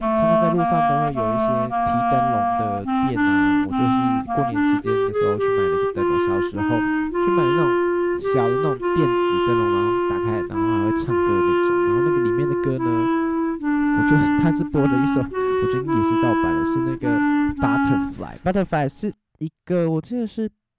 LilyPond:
\new Staff \with { instrumentName = "clarinet" } { \time 4/4 \tempo 4 = 106 a4 ais4 a4 ais4~ | ais4 c'8 d'4 c'4 ais8 | d'8 g'8 gis'8 g'4 f'4 dis'8~ | dis'8 f'2 g'4 f'8~ |
f'2~ f'8 e'4 f'8~ | f'2~ f'8 e'4. | d'2 cis'4 fis'4 | e'2 d'4 cis'4 | }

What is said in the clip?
常常在路上都会有一些提灯笼的店呐，我就是过年期间的时候去买了一个灯笼，小时候去买那种小的那种电子灯笼，然后打开，然后还会唱歌那种，然后那个里面的歌呢，我就他是播了一首，我觉得也是盗版的，是那个 Butterfly，Butterfly 是一个我记得是